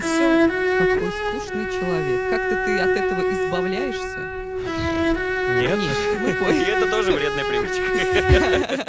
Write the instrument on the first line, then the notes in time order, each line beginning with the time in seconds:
cello
0.01 E4
0.49 F#4
0.98 G#4
1.47 F#4
4.65 E4
5.15 F#4
5.66 G#4
6.15 F#4
7.15 G#4
7.65 F#4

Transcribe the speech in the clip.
все. Какой скучный человек. Как-то ты от этого избавляешься? Нет. Нет, мы поняли. И это тоже вредная привычка.